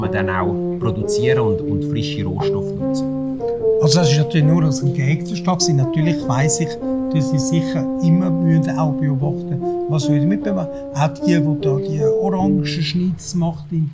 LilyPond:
\new Staff \with { instrumentName = "tuba" } { \time 4/4 \tempo 4 = 150 fis4 f4 fis8 gis8 a4 | d2 g4 c'4~ | c'8 ais8 a4 ais4 c'4 | f2 f'8 e'8 d'8 c'8 |
ais4 c'2.~ | c'2. f4 | f'4 d'4 cis'2 | d'4 g4 a4 d4 | }